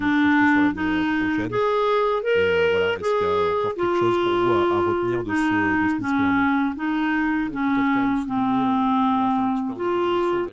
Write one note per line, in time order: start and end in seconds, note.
0.00 0.74 D4
0.74 1.49 D#4
1.49 2.23 G#4
2.23 2.98 A#4
3.00 3.75 G#4
3.76 5.25 F4
5.25 6.00 D#4
6.00 6.75 C#4
6.75 7.50 D#4
7.51 8.26 C#4
8.26 9.76 C4
9.76 10.49 F4